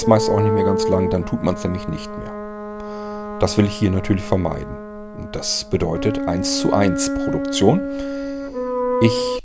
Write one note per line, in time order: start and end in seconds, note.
0.00 1.17 A3
1.17 5.88 G#3
5.89 8.51 C#4
8.51 9.39 B3